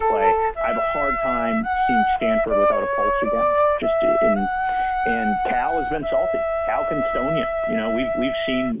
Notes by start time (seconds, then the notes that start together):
0.00 A4
0.55 E5
1.63 F#5
2.19 E5
2.49 D5
2.71 C#5
3.24 D5
3.82 E5
4.35 F#5
6.01 E5